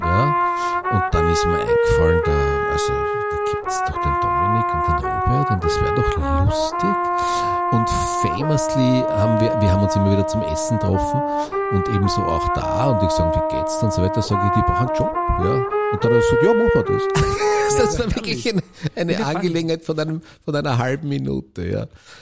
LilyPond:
\new Staff \with { instrumentName = "trombone" } { \time 4/4 \tempo 4 = 107 f'4. fis'8 gis'4 ais'4 | gis'2~ gis'8 fis'8 f'4~ | f'4 fis'4 gis'4 cis'8 dis'8 | f'2. dis'4~ |
dis'2.~ dis'8 d'8~ | d'8 g'4 f'4 dis'4.~ | dis'4. f'4 dis'8 f'8 g'8 | gis'8 ais'4. g'4 gis'4 | }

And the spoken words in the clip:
Ja. Und dann ist mir eingefallen, da, also, da gibt's doch den Dominik und den Robert und das wäre doch lustig. Und famously haben wir, wir haben uns immer wieder zum Essen getroffen und ebenso auch da und ich sage, wie geht's und so weiter, sage ich, die brauchen einen Job, ja. Und dann hat er gesagt, ja, machen wir das. das war wirklich eine, eine Angelegenheit von einem, von einer halben Minute, ja.